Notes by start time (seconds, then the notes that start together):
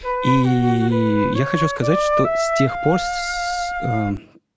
0.03 B4
0.44 F#4
0.90 B4
1.34 C#5
1.81 D5
2.23 E5
2.67 F5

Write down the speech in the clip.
И я хочу сказать, что с тех пор, с, э,